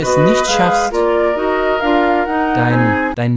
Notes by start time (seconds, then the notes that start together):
0.00 B3 F#4 B4 D#5
0.46 G#3 G#4 F5
0.90 A#3 F4 A#4 D5
1.34 D#4 F#4 D#5
1.80 D4 F4 F5
2.25 D#4 F#5
2.68 C4 G#4 G#5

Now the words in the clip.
es nicht schaffst, dein, dein